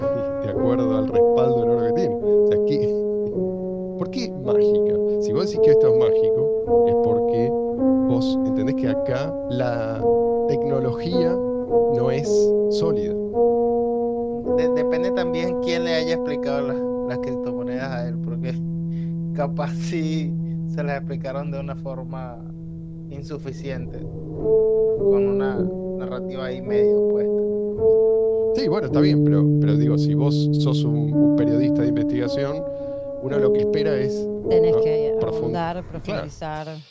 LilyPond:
\new Staff \with { instrumentName = "tuba" } { \time 4/4 \tempo 4 = 54 cis'8 c'8 ais4 gis4 fis4 | gis4 a4 ais4 c'4 | cis'4 ais4 b8 ais8 gis4 | ais4 b2. |
e1~ | e2 a8 g8 fis4 | gis4 a4 d2 | d'4 cis'4 gis4 a4 | }